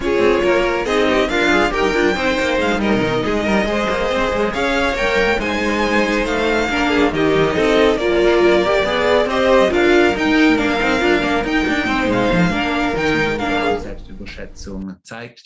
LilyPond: <<
  \new Staff \with { instrumentName = "violin" } { \time 4/4 \tempo 4 = 139 cis''2 dis''4 f''4 | g''2 f''8 dis''4.~ | dis''2~ dis''8 f''4 g''8~ | g''8 gis''2 f''4.~ |
f''8 dis''2 d''4.~ | d''4. dis''4 f''4 g''8~ | g''8 f''2 g''4. | f''2 g''4 f''4 | }
  \new Staff \with { instrumentName = "violin" } { \time 4/4 gis'4 ais'4 gis'8 g'8 f'4 | ais'4 c''4. ais'4 gis'8 | ais'8 c''2 cis''4.~ | cis''8 c''2. ais'8 |
gis'8 g'4 a'4 ais'4.~ | ais'8 d''4 c''4 ais'4.~ | ais'2.~ ais'8 c''8~ | c''4 ais'2~ ais'8 gis'8 | }
  \new Staff \with { instrumentName = "viola" } { \time 4/4 f'2 dis'4 ais'8 gis'8 | g'8 f'8 dis'2.~ | dis'8 gis'2. ais'8~ | ais'8 dis'2. d'8~ |
d'8 dis'2 f'4. | g'8 gis'4 g'4 f'4 dis'8~ | dis'8 d'8 dis'8 f'8 d'8 dis'4.~ | dis'4 d'4 dis'4 d'4 | }
  \new Staff \with { instrumentName = "cello" } { \time 4/4 cis'8 c'8 ais4 c'4 d'4 | dis'8 d'8 c'8 ais8 gis8 g8 dis8 gis8 | g8 gis8 ais8 c'8 gis8 cis'4 ais8~ | ais8 gis2 a4 ais8~ |
ais8 dis4 c'4 ais4.~ | ais8 b4 c'4 d'4 dis'8~ | dis'8 ais8 c'8 d'8 ais8 dis'8 d'8 c'8 | gis8 f8 ais4 dis4 ais4 | }
>>